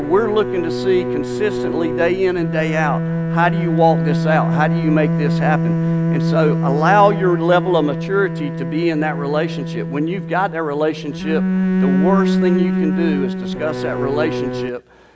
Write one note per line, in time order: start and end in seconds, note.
0.00 2.35 B2
2.37 11.19 E3
11.19 13.54 F#3
13.54 14.69 B2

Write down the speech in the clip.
We're looking to see consistently, day in and day out, how do you walk this out? How do you make this happen? And so allow your level of maturity to be in that relationship. When you've got that relationship, the worst thing you can do is discuss that relationship